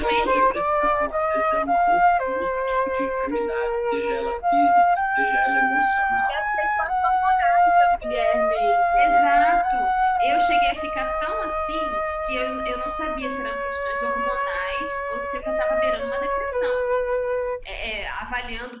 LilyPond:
\new Staff \with { instrumentName = "flute" } { \time 4/4 \tempo 4 = 109 ais'8 c''8 d''4 dis''4 f''4 | c''2 ais'2 | f''4 g''2~ g''8 gis''8~ | gis''8 fis''4 f''4 dis''4 f''8~ |
f''4. fis''4 f''4 dis''8~ | dis''1 | cis''1 | dis''4 cis''4 b'2 | }